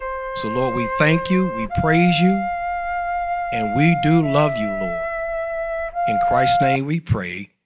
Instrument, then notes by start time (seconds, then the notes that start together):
flute
0.00 C5
1.69 F5
4.21 E5
5.92 F5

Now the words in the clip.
So, Lord, we thank you, we praise you, and we do love you, Lord. In Christ's name we pray.